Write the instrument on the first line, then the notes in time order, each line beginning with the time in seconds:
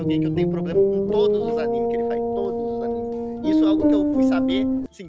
tuba
0.00 D#3
0.35 F3
0.73 G3
1.08 G#3
1.40 A#3
3.43 D#4
3.81 D4
4.13 C4